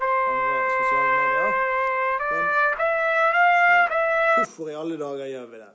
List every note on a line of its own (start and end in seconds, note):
0.00 2.19 C5
2.19 2.74 D5
2.78 3.32 E5
3.32 3.88 F5
3.89 4.45 E5